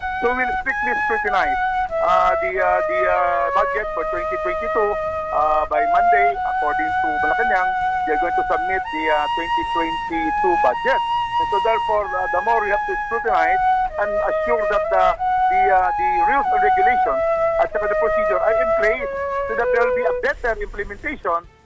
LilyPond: \new Staff \with { instrumentName = "flute" } { \time 4/4 \tempo 4 = 95 fis''4 gis''4 fis''4 e''4 | dis''4 cis''4 dis''2~ | dis''4 f''4 fis''2~ | fis''2 ais''2 |
gis''4 ais''2 gis''4~ | gis''4 fis''4 dis''4. e''8 | fis''4 gis''4 fis''4 e''4 | dis''4 e''4 cis''4 b'4 | }